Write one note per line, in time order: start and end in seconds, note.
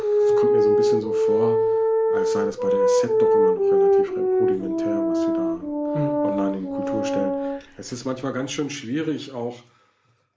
0.00 1.02 G#4
1.02 2.55 A4
2.57 3.06 B4
3.06 3.56 A4
3.56 4.07 G4
4.07 4.58 F#4
4.59 5.60 E4
5.60 6.61 D4
6.61 7.62 C#4